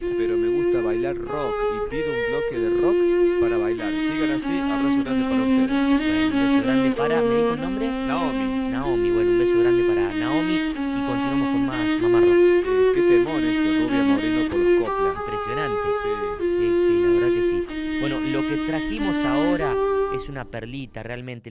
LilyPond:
\new Staff \with { instrumentName = "viola" } { \time 4/4 \tempo 4 = 95 f'2 gis'4 ais'4 | f'2 dis'4 cis'4 | c'4 cis'8 dis'8 cis'8 c'8 ais4 | c'2 f'2 |
dis'4 cis'4. dis'8 f'4 | fis'8 f'8 dis'4 cis'8 dis'8 f'8 g'8 | gis'2 f'2 | dis'2 d'4 g'4 | }